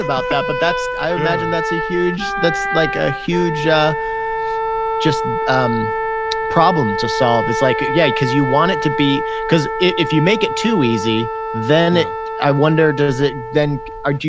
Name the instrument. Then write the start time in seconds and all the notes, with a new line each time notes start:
oboe
0.00 B4
1.08 A4
2.18 G4
3.30 A4